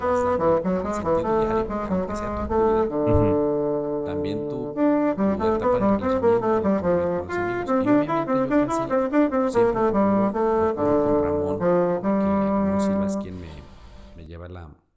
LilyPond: \new Staff \with { instrumentName = "bassoon" } { \time 4/4 \tempo 4 = 145 b4 e8 fis8 gis8 e8 a4 | gis8 fis8 gis4 a4 d4~ | d2.~ d8 d'8~ | d'8 g8 a8 b8 g8 c'8 ais8 a8 |
g8 f4 f'4 c'8 d'8 e'8 | c'8 d'8 e'8 c'8 d'8 c'8 ais8 a8 | g4 a4 d2 | f4 g2. | }